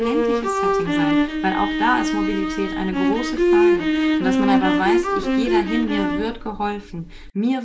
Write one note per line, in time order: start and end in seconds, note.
0.00 0.42 A#3
0.43 0.85 G4
0.86 1.28 D4
1.28 2.93 D#4
2.93 3.14 C#4
3.15 3.36 D#4
3.37 3.79 F4
3.79 4.21 D#4
4.21 4.61 C4
4.61 4.82 D4
4.84 5.03 F4
5.03 5.23 G4
5.23 5.44 C4
5.46 5.65 F4
5.65 5.86 D#4
5.88 6.30 D4